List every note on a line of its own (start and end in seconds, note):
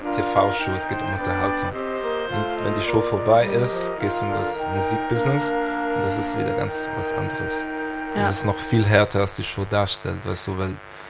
0.00 0.57 D4
0.00 0.58 F4
0.00 0.88 A#4
0.00 0.58 F5
0.58 1.15 D#4
0.58 1.71 G5
0.88 1.16 C5
1.15 1.72 B3
1.15 1.71 D4
1.15 1.73 D5
1.71 2.01 C4
1.71 2.27 G4
1.71 2.86 C5
1.71 2.28 D#5
2.01 2.30 A#3
2.27 2.85 A3
2.27 3.40 F4
2.27 2.56 F5
2.56 2.85 D#5
2.85 3.12 A#3
2.85 8.96 A#4
2.85 3.42 D5
3.12 3.40 G#3
3.40 3.69 G3
3.40 3.98 G4
3.40 3.98 D#5
3.71 3.96 F3
3.96 4.24 D#3
3.96 4.54 F4
3.96 4.55 F5
4.26 4.53 D3
4.53 5.10 D#3
4.53 5.12 D#4
4.53 5.12 G5
5.12 6.67 A#3
5.12 6.67 D4
5.12 6.66 F5
6.66 8.93 D#3
6.66 8.95 D#4
6.66 8.93 G5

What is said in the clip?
TV-Show, es geht um Unterhaltung. Und wenn die Show vorbei ist, gehst du in das Musikbusiness und das ist wieder ganz was anderes. Ja. Das ist noch viel härter, als die Show darstellt, weißt du, weil